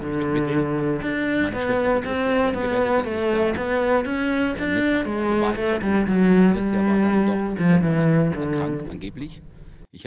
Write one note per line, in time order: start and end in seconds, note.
0.00 1.01 D3
1.01 1.52 D4
1.52 2.03 B3
2.04 2.53 C4
2.53 3.04 B3
3.04 3.54 A3
3.56 4.05 B3
4.05 4.55 C#4
4.58 5.05 D4
5.05 5.55 G#3
5.56 5.81 A3
5.81 6.06 G3
6.07 6.55 F#3
6.55 7.56 G3
7.58 7.81 F3
7.81 8.31 E3
8.35 8.85 D3